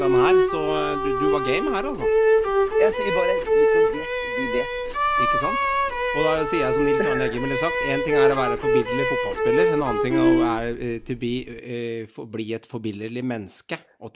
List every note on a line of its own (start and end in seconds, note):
0.00 0.48 F#4
0.48 1.95 G4
2.00 2.43 A4
2.43 2.68 G4
2.71 2.93 A4
2.93 3.42 B4
3.46 3.93 A4
3.93 4.91 B4
4.93 5.41 D5
5.41 5.89 C#5
5.89 6.35 B4
6.35 7.34 A4
7.37 8.09 B4
8.09 8.33 A4
8.34 8.59 G#4
8.62 8.85 A4
8.85 9.34 B4
9.35 9.84 A4
9.85 10.10 G#4
10.10 10.59 E4